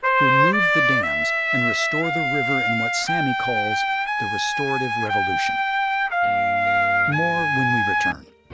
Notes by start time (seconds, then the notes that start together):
0.02 C5
0.52 D5
1.03 E5
2.03 F5
3.06 G5
4.06 G#5
5.08 G5
6.10 F5
7.12 G#5